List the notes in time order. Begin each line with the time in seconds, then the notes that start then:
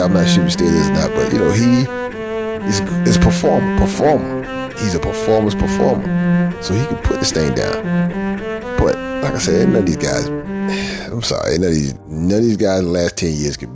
0.00 F3
0.54 G3
1.06 A3
1.31 B3
1.59 C4
1.85 B3
2.12 A3
2.61 G3
2.88 F3
3.41 G3
3.92 C3
4.45 C4
4.71 A#3
4.95 A3
5.48 G3
6.04 F3
6.51 A#3
7.04 C4
7.33 A#3
7.58 A3
7.83 F3
8.12 G3
8.39 A3
8.62 B3
8.89 C4
9.42 F#3
9.92 D3
10.44 G3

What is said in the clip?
I'm not sure if he still is or not, but you know he is is performer, performer. He's a performer's performer, so he can put this thing down. But like I said, none of these guys. I'm sorry, none of these none of these guys in the last ten years could